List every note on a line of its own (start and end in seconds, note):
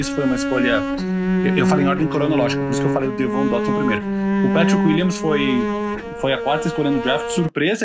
0.01 0.98 C#4
0.98 1.98 F#3
2.00 3.00 C#3
3.02 4.00 G#3
4.00 4.99 G3
4.99 5.99 G#3
5.99 7.49 A#3